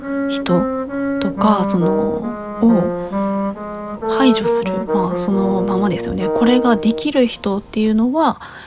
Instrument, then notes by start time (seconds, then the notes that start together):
bassoon
0.00 C#4
0.45 C4
0.87 C#4
1.36 G3
1.78 D#3
2.21 G#3
2.67 F3
3.10 G3
3.54 G#3
4.00 A3
4.42 A#3
4.63 F#3
4.86 D#3
5.07 F3
5.29 A#2
6.18 D#3